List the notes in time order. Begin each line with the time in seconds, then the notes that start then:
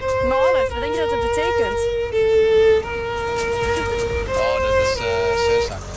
0.00 C5
0.69 A#4
2.11 A4
2.82 A#4
4.26 C5
4.95 A#4